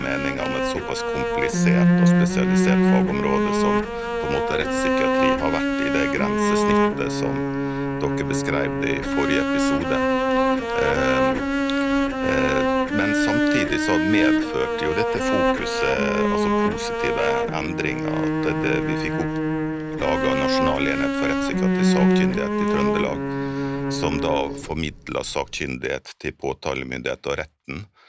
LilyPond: \new Staff \with { instrumentName = "cello" } { \time 4/4 \tempo 4 = 78 cis'8 c'8 ais4 f4 fis4 | gis4 ais4 c'4 cis'4 | gis4 cis2~ cis8. cis'16~ | cis'8. c'4 ais8 c'8 cis'4 c'16~ |
c'8. d'4 dis'4 ais4 c'16~ | c'16 ais8 gis4 ais4 dis4~ dis16~ | dis2 c'4 cis'4 | fis4 gis4 cis2 | }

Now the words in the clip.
meninger om et såpass komplisert og spesialisert fagområde som på en måte rettspsykiatri har vært i det grensesnittet som dere beskrev det i forrige episode. Eh, eh, Men samtidig så medførte jo dette fokuset altså positive endringer, at det, vi fikk opp laga Nasjonal enhet for rettssikkerhet i sakkyndighet i Trøndelag, som da formidler sakkyndighet til påtalemyndighet og retten,